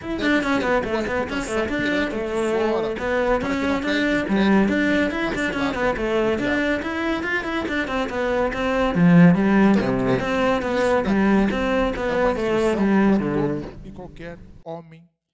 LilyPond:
\new Staff \with { instrumentName = "cello" } { \time 4/4 \tempo 4 = 141 e'8 d'8 cis'8 b8 a8 b8 cis'8 a8 | d'4 a2 b4 | cis'4 d'4 g4 d'4 | e'8 d'8 cis'8 b8 a4 d'4 |
e'4 f'8 e'8 d'8 c'8 b4 | c'4 f4 g4 c4 | c'4 b4 g4 c'4 | b4 a4 g4 d4 | }